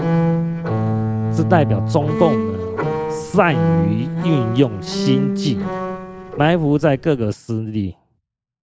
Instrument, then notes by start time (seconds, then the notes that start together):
double bass
0.00 E3
0.67 A2
2.08 A3
2.81 D#3
3.50 E3
4.20 F#3
4.91 G3
5.63 F#3